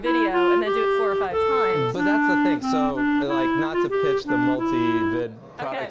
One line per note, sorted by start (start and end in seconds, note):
0.03 0.31 E4
0.31 0.63 F4
0.63 1.29 G4
1.30 1.95 A4
1.95 2.60 D4
2.60 2.92 C4
2.93 3.25 D4
3.26 3.71 E4
3.71 3.87 F4
3.88 4.21 G4
4.24 4.56 D4
4.56 5.21 E4